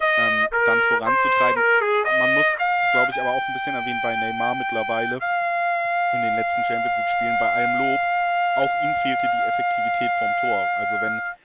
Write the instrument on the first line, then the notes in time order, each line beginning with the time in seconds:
trumpet
0.00 D#5
0.51 A#4
1.05 C5
1.55 A#4
1.81 G#4
2.04 D#5
2.58 F5
3.11 G5
5.19 F5